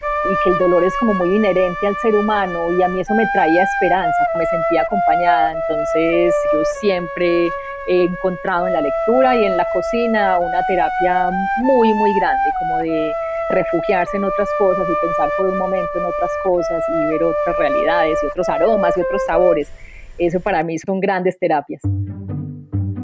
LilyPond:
\new Staff \with { instrumentName = "flute" } { \time 4/4 \tempo 4 = 98 d''4 cis''4 d''2~ | d''4 g''4. f''8 e''4 | f''4 e''4 d''4 cis''4~ | cis''2 e''2~ |
e''4 fis''4. g''8 a''4 | g''8 fis''8 e''2 d''4~ | d''2. e''4 | d''2 e''8 d''8 c''8 d''8 | }